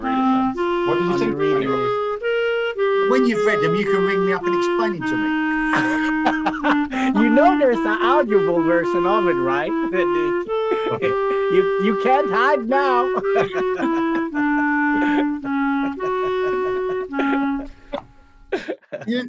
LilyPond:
\new Staff \with { instrumentName = "clarinet" } { \time 4/4 \tempo 4 = 109 c'4 f'4. g'8 gis'4 | ais'4 g'4 gis'4 g'4 | f'4 dis'2. | d'8 c'8 d'4 e'8 f'8 g'8 e'8 |
f'4. e'8 f'4 a'4 | g'2. fis'4 | g'8 fis'8 e'4 d'2 | cis'4 fis'2 cis'4 | }